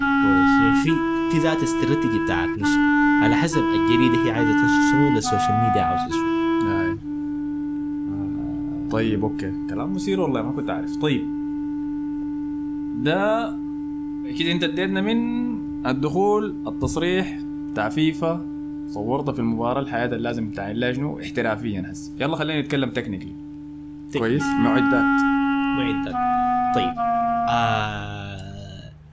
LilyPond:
\new Staff \with { instrumentName = "clarinet" } { \time 4/4 \tempo 4 = 69 cis'4 e'2 d'4 | e'4 d'4 b4 e'4 | d'1~ | d'1~ |
d'1~ | d'1~ | d'1 | cis'2 b4 ais4 | }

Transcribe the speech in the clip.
كويس. يعني في في ذات استراتيجي بتاعت نشر. على حسب الجريدة هي عايزة تنشر شنو ولا ال social media عاوزة شنو. أي. طيب okay. كلام مثير والله ما كنت عارف. طيب. ده كده أنت اديتنا من الدخول التصريح بتاع فيفا صورت في المباراة الحية اللي لازم تعين شنو؟ احترافيا هسه. يلا خلينا نتكلم technically كويس؟ معدات. معدات. طيب. آه